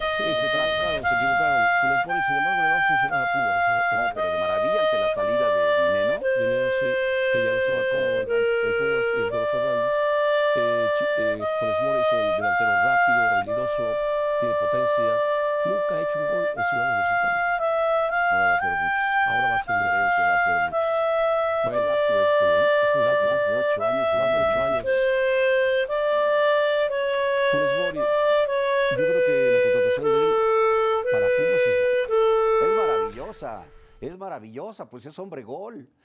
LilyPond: \new Staff \with { instrumentName = "clarinet" } { \time 4/4 \tempo 4 = 58 dis''4 f''4 g''4 f''4 | dis''4 d''4 c''2 | ais'4 d''2 dis''4 | f''4 d''2. |
f''4 e''8 f''8 g''4 f''4 | e''4 d''2 e''4 | c''4 d''4 cis''4 d''8 cis''8 | b'4 a'4 b'4 a'4 | }